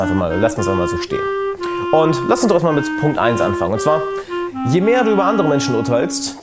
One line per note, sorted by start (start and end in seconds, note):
0.00 0.23 D4
0.27 0.54 D#4
0.55 1.07 F4
1.07 1.57 G4
1.57 2.63 F4
2.66 3.19 D#4
3.19 3.72 F4
3.72 4.25 G4
4.27 4.51 F4
4.51 4.77 C4
4.78 6.37 C#4